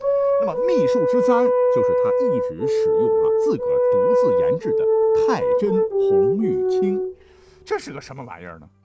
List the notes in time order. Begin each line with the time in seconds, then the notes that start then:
0.00 C#5
0.52 B4
2.58 A4
3.58 B4
4.61 A4
5.38 B4
5.65 A4
5.90 G4
6.39 F#4